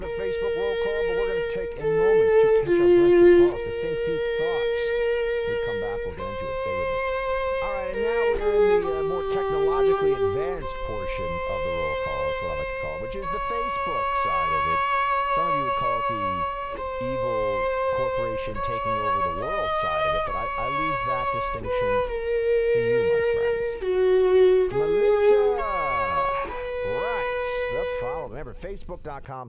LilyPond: \new Staff \with { instrumentName = "viola" } { \time 4/4 \tempo 4 = 68 ais'2 a'4 f'4 | ais'2. c''4~ | c''4 ais'8 gis'8 g'2 | c''2. cis''4~ |
cis''2. c''4~ | c''4 cis''4 dis''4 cis''4~ | cis''8 b'8 ais'2 fis'4 | gis'4 cis''4 b'2 | }